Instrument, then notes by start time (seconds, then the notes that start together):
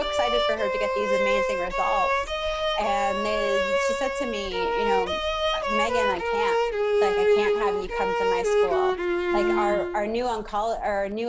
violin
0.00 D5
0.57 C5
1.70 C#5
2.27 D#5
2.83 C#5
4.51 A#4
5.06 D#5
5.62 C#5
5.88 B4
6.18 A#4
6.71 G#4
7.89 A#4
8.43 G#4
8.71 F#4
8.97 F4